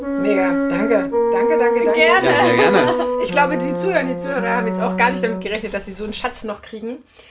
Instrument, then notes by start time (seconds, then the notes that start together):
bassoon
0.00 C#4
1.11 A#3
2.18 B3
3.27 F3
4.36 F#3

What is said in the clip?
Mega, danke. Danke, danke, danke. Gerne. Ja, sehr gerne. Ich glaube, die Zuhörer, die Zuhörer haben jetzt auch gar nicht damit gerechnet, dass sie so einen Schatz noch kriegen.